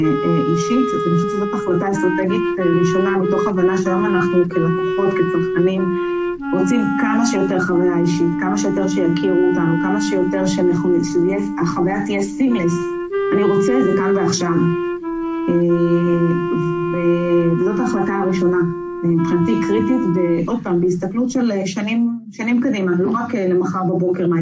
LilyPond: \new Staff \with { instrumentName = "clarinet" } { \time 4/4 \tempo 4 = 94 gis'2. dis'8 f'8 | fis'4 gis'8 fis'8 f'4 fis'4~ | fis'4 f'4 cis'2 | d'1~ |
d'2.~ d'8 f'8~ | f'8 g'2 f'4 e'8~ | e'8 f'2.~ f'8~ | f'2 e'2 | }